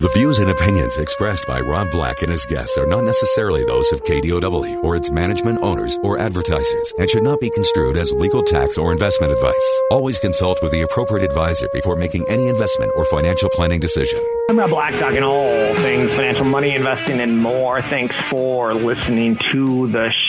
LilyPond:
\new Staff \with { instrumentName = "horn" } { \time 4/4 \tempo 4 = 113 c''2 cis''2~ | cis''4 c''4. ais'4 a'8 | f'1 | ais'4 a'4 ais'4 gis'4~ |
gis'8 ais'8 c''2 cis''4~ | cis''2. c''4~ | c''2 ais'2 | gis'1 | }